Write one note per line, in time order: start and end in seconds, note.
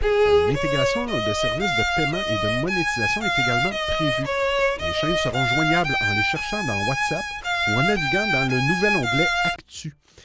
0.01 0.53 G#4
0.53 1.06 C#5
1.08 1.59 D#5
1.59 2.12 F5
2.12 2.65 D#5
2.67 3.21 G#5
3.21 3.71 F5
3.71 4.24 D#5
4.25 4.78 C#5
4.78 5.31 D#5
5.33 5.84 F5
5.84 6.35 G5
6.35 7.41 G#5
7.44 7.95 F5
7.95 8.48 G5
8.49 9.02 G#5
9.02 9.56 F5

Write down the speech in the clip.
euh, l'intégration de services de paiement et de monétisation est également prévue. Les chaînes seront joignables en les cherchant dans WhatsApp ou en naviguant dans le nouvel onglet Actu.